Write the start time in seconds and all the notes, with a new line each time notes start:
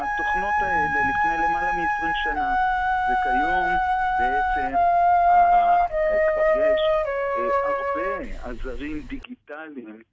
0.00 G#5
2.34 F#5
4.71 F5
5.89 D#5
7.05 C#5